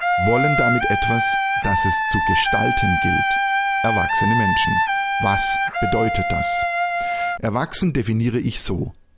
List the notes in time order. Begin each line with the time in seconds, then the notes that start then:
0.00 F5
0.80 G5
1.63 A5
2.44 G5
4.09 A5
4.87 G5
5.73 F5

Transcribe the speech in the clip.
wollen damit etwas, das es zu gestalten gilt. Erwachsene Menschen. Was bedeutet das? Erwachsen definiere ich so.